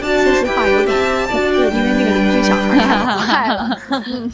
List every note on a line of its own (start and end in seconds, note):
0.00 0.42 D4
0.00 0.44 F#4
0.00 0.22 D5
0.00 0.44 A5
0.25 0.45 C5
0.44 0.67 E4
0.44 1.29 G4
0.44 0.85 B4
0.44 0.86 G5
0.69 0.87 D4
0.85 1.29 C4
0.85 1.27 E5
0.85 1.51 A5
1.29 1.72 D4
1.29 1.71 F#4
1.29 1.71 D5
1.53 3.06 G5
1.71 3.06 G3
1.71 3.06 D4
1.71 3.06 B4